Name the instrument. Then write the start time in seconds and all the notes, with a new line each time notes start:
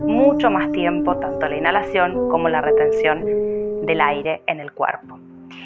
tuba
0.00 D4
1.07 C#4
2.12 B3
2.64 A3
3.19 G#3